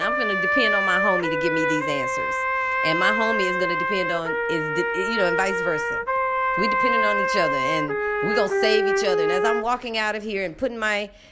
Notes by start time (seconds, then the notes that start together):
0.00 D5
1.22 B4
1.80 C5
4.25 A#4
6.06 C5
7.88 G#4
8.50 G4
9.06 G#4